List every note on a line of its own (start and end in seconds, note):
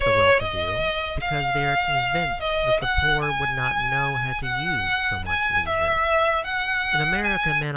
0.00 0.39 C#5
0.39 1.20 D#5
1.20 2.40 F5
2.40 2.80 D#5
2.81 3.21 F#5
3.21 4.42 G#5
4.42 5.23 F#5
5.26 5.65 G#5
5.65 6.44 E5
6.44 7.23 F#5
7.23 7.63 G#5